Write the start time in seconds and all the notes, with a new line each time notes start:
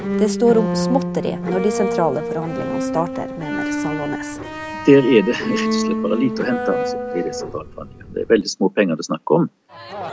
0.00 G3
0.48 F3
1.49 A#3
2.45 C4
3.40 D4
4.42 D#4
5.41 A3
6.42 B3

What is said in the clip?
Det står om småtteri når de sentrale forhandlingene starter, mener Salvanes. Der er det rett og slett bare lite å hente altså, i de sentrale forhandlingene. Det er veldig små penger det er snakk om.